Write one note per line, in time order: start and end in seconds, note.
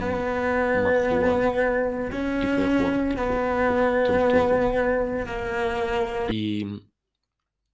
0.00 2.11 B3
2.11 3.16 C#4
3.16 5.26 B3
5.26 6.31 A#3